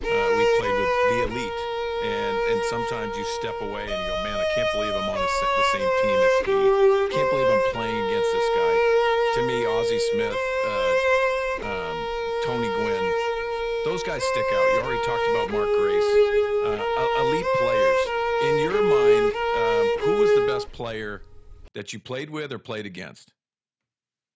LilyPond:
\new Staff \with { instrumentName = "violin" } { \time 4/4 \tempo 4 = 93 ais'4 b'4 ais'2~ | ais'2 dis''2 | cis''4 c''4 g'4 c''4 | ais'1 |
c''2 ais'2~ | ais'2 c''4 ais'4 | gis'2 ais'4 c''4 | ais'4 gis'4 ais'4 gis'4 | }